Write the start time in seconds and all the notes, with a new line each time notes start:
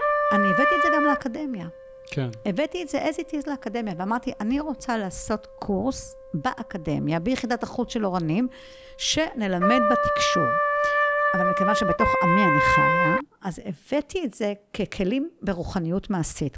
0.00 D5
1.18 C5
9.60 D5
11.98 C5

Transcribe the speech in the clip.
אני הבאתי את זה גם לאקדמיה. כן, הבאתי את זה as it is לאקדמיה, ואמרתי, אני רוצה לעשות קורס באקדמיה, ביחידת החוץ של אורנים, שנלמד בה תקשור. אבל מכיוון שבתוך עמי אני חיה, אז הבאתי את זה ככלים ברוחניות מעשית.